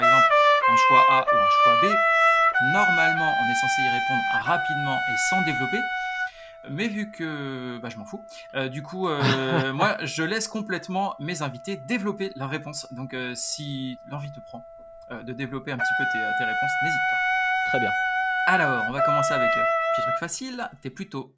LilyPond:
\new Staff \with { instrumentName = "trumpet" } { \time 4/4 \tempo 4 = 95 e''8 d''8 c''4 d''4 e''4 | fis''4 g''2 fis''4~ | fis''2 e''2~ | e''1~ |
e''1~ | e''1~ | e''4 fis''2.~ | fis''2 e''2 | }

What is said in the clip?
exemple un choix A ou un choix B. Normalement, on est censé y répondre rapidement et sans développer. Mais vu que bah, je m'en fous, euh, du coup, euh, moi, je laisse complètement mes invités développer leurs réponses. Donc, euh, si l'envie te prend de développer un petit peu tes, réponses, n'hésite pas. Très bien. Alors, on va commencer avec un petit truc facile. T'es plutôt